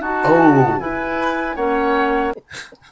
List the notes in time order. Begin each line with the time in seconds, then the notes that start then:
0.00 D#4 F#4 A5
0.79 E4 B4 G#5
1.55 A#3 C#4 C#5 F#5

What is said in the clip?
Oh.